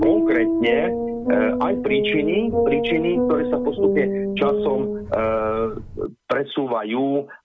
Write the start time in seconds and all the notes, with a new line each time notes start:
0.00 E4
0.63 A#3
1.25 B3
1.86 G#3
2.52 A#3
3.14 B3
3.76 G3
4.38 G#3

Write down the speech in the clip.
konkrétne e, aj príčiny, príčiny, ktoré sa postupne časom e, presúvajú